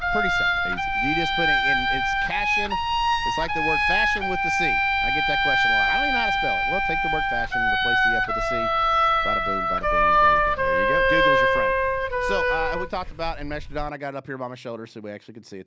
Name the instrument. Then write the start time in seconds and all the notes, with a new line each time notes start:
oboe
0.00 F5
0.76 G5
2.30 G#5
2.69 A#5
3.48 G#5
4.20 G5
7.51 F#5
8.27 E5
9.82 D5
10.57 C5
12.10 B4